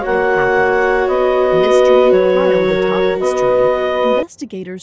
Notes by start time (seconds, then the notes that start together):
0.00 A#3 F#4 C#5 F#5
1.07 B3 D#5
1.62 B4
2.11 F#3 C#5
2.67 A#4
3.20 B3 B4 D#5